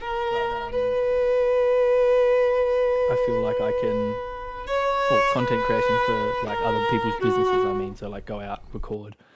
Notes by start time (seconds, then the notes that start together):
0.00 A#4
0.71 B4
4.67 C#5
5.37 B4
6.48 A#4
7.19 F#4